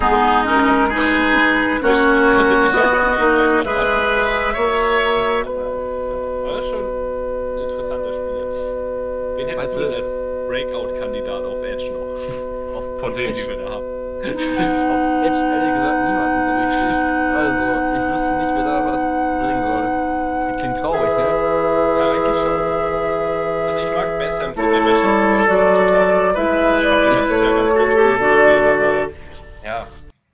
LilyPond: <<
  \new Staff \with { instrumentName = "flute" } { \time 4/4 \tempo 4 = 66 gis'8 ais'8 b'4 cis''4 dis''4 | e''2 dis''2~ | dis''1~ | dis''1 |
fis''1~ | fis''2. e''4~ | e''2. cis''4 | d''4 e''8 d''8 cis''4 d''4 | }
  \new Staff \with { instrumentName = "oboe" } { \time 4/4 dis'4 gis'4 fis'2 | b'4 cis''4 b'2~ | b'1~ | b'1~ |
b'1~ | b'1~ | b'2. a'4~ | a'4 b'4. a'4. | }
  \new Staff \with { instrumentName = "clarinet" } { \time 4/4 b8 cis'8 dis'4 cis'4 b8 dis'8 | gis'4 fis'2.~ | fis'1~ | fis'2.~ fis'8. dis'16~ |
dis'1~ | dis'2. gis'4~ | gis'2. e'4 | fis'4 e'4. fis'16 g'16 fis'4 | }
  \new Staff \with { instrumentName = "bassoon" } { \time 4/4 gis2 ais4 b8 ais8 | gis4 ais4 b2~ | b1~ | b1~ |
b1~ | b2. e4~ | e2. a8 g8 | fis4 gis4 a4 d4 | }
>>